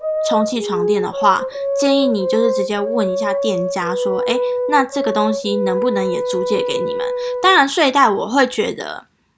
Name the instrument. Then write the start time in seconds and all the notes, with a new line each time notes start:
horn
0.00 D#5
0.55 G#4
1.09 C#5
1.37 C5
1.51 C#5
2.16 C5
2.74 C#5
3.81 B4
4.89 C#5
5.43 B4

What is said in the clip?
充气床垫的话，建议你就是直接问一下店家说：“哎，那这个东西能不能也租借给你们？”当然，睡袋我会觉得